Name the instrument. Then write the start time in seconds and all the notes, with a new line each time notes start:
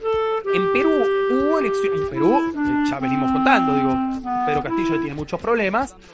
clarinet
0.00 A4
0.44 G4
2.12 E4
2.52 D4
2.97 C4
4.21 B3
4.66 E4